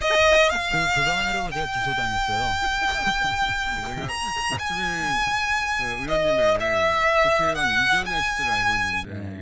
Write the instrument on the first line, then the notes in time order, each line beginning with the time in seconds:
violin
0.01 D#5
0.49 F5
1.51 G5
4.08 A#5
4.58 G#5
6.07 D#5
6.60 E5
7.54 F#5
8.05 G#5